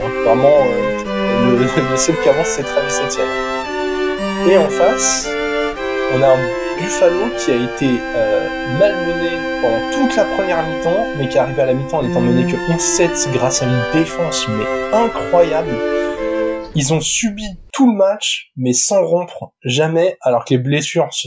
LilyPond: <<
  \new Staff \with { instrumentName = "violin" } { \time 4/4 \tempo 4 = 115 c''2 d''4 e''4 | fis''4 g''4 a''2 | ais''4 g''4 f''4 g''4 | a''2 g''2~ |
g''1~ | g''2. a''4~ | a''2 g''4 e''4~ | e''2 d''4 c''4 | }
  \new Staff \with { instrumentName = "violin" } { \time 4/4 g'4 c''4 b'4 c''4~ | c''4 d''4 e''4 d''4~ | d''4 e''4 d''4 c''4~ | c''4 d''2 c''4~ |
c''1~ | c''1~ | c''4 d''2 c''4~ | c''4 a'2. | }
  \new Staff \with { instrumentName = "viola" } { \time 4/4 dis'2 g'2 | a'4 g'2 fis'4 | g'4.~ g'16 c''16 a'4 g'4 | f'2. e'4~ |
e'1~ | e'2. f'4~ | f'2 g'2~ | g'2 f'4 e'4 | }
  \new Staff \with { instrumentName = "cello" } { \time 4/4 c'4 gis4 g4 c'4 | b8 a8 b4 c'4 d'4 | g4 c'4 d'4 e'4 | f'8 e'8 d'8 c'8 ais4 c'4~ |
c'1~ | c'2. f4 | f'8 e'8 d'8 c'8 b4 c'4~ | c'4 cis'4 d'4 a4 | }
>>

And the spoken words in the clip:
Hein. Vraiment, euh, le, le, seul qui avance, c'est Travis Etienne. Et en face, on a un Buffalo qui a été euh, malmené pendant toute la première mi-temps, mais qui est arrivé à la mi-temps en étant mené que 11-7 grâce à une défense mais incroyable ils ont subi tout le match, mais sans rompre jamais, alors que les blessures se